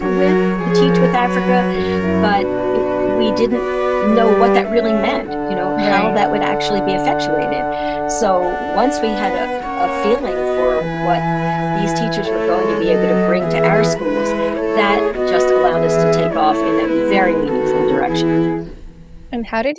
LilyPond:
<<
  \new Staff \with { instrumentName = "flute" } { \time 4/4 \tempo 4 = 103 cis''1 | b'2 d''2 | e''4 fis''2.~ | fis''1~ |
fis''4. dis''4 gis''4.~ | gis''4 cis''4 dis''4 e''4 | b'4 cis''4 dis''4 e''4 | cis''4 b'4 a'4 gis'4 | }
  \new Staff \with { instrumentName = "viola" } { \time 4/4 ais'4 gis'8 ais'8 b'4 ais'4 | fis'2 b'2 | a'1~ | a'2.~ a'8 b'8~ |
b'8 cis''4 b'2~ b'8~ | b'4 a'2 gis'4 | b'4 a'8 gis'8 fis'4 gis'4 | e'2 fis'4 e'4 | }
  \new Staff \with { instrumentName = "horn" } { \time 4/4 fis'4 gis'4 fis'4. e'8 | d'2 fis'4 g'4 | cis'4 d'2.~ | d'1~ |
d'8 cis'4 fis'4 e'4.~ | e'2 fis'4 b4 | e'2 b2 | a4 b2. | }
  \new Staff \with { instrumentName = "cello" } { \time 4/4 fis4 f4 fis4 fis,4 | b,2 b4 g4 | a4 d2.~ | d2~ d8 d'4 b8~ |
b8 ais4 b4 e4.~ | e4 a8 gis8 fis4 e4 | gis4 a4 b4 e4 | a4 gis4 dis4 e4 | }
>>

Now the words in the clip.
the WIF the Teach with Africa, but it, we didn't know what that really meant, you know, right. how that would actually be effectuated. So once we had a, a feeling for what these teachers were going to be able to bring to our schools, that just allowed us to take off in a very meaningful direction. And how did